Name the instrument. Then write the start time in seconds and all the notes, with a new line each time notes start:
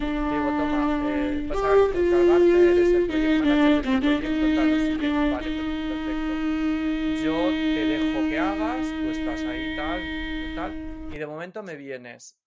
viola
0.00 D4
1.52 G4
1.94 F4
3.09 D#4
3.43 D4
3.85 C4
4.01 D4
4.22 D#4
5.00 D4
5.41 D#4